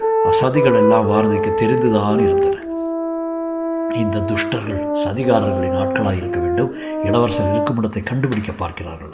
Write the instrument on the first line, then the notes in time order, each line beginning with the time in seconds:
horn
0.00 A4
0.52 B4
1.02 A4
2.05 G4
2.58 E4
4.66 D4
5.13 C4
6.19 F4
6.73 D#4
7.24 D4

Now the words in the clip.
அசதிகள் எல்லாம் வானதிக்கு தெரிந்துதான் இருந்தன. இந்த துஷ்டர்கள் சதிகாரர்களின் ஆட்களாக இருக்க வேண்டும். இளவரசர் இருக்குமிடத்தை கண்டுபிடிக்க பார்க்கிறார்கள்.